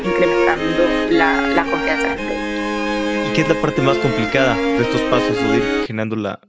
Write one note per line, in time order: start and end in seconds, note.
0.00 0.53 A#3
0.00 0.57 F4
0.00 0.56 A#4
0.00 0.55 C#5
0.55 1.08 C4
0.55 1.11 D#4
0.55 1.63 G#4
0.55 1.09 D#5
1.11 1.63 C#4
1.11 2.16 C#4
1.11 1.64 F5
1.63 2.17 A#3
1.63 2.15 A#4
1.63 2.17 G5
2.15 3.75 G#3
2.15 3.75 D#4
2.15 4.28 C5
2.15 3.76 G#5
3.75 4.28 A3
3.75 4.01 F4
3.75 4.80 F5
4.03 4.29 D#4
4.29 4.82 A#3
4.29 4.82 C#4
4.29 5.08 A#4
4.80 5.34 C4
4.80 5.35 D#4
4.80 5.33 D#5
5.10 5.86 G#4
5.34 5.86 C#4
5.34 5.61 C#4
5.34 5.59 F5
5.59 5.86 D#4
5.59 5.85 F#5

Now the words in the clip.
incrementando la, la confianza en el producto. ¿Y qué es la parte más complicada de estos pasos o de ir generando la,